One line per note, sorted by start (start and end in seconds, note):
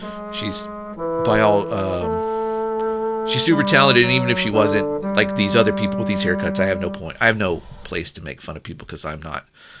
0.00 0.96 G#3
0.96 1.96 E3
2.00 3.49 A3
3.49 3.99 G3
4.00 4.50 F#3
4.50 5.00 D3
5.00 7.00 G3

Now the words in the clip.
she's by all um, she's super talented, and even if she wasn't like these other people with these haircuts, I have no point. I have no place to make fun of people because I'm not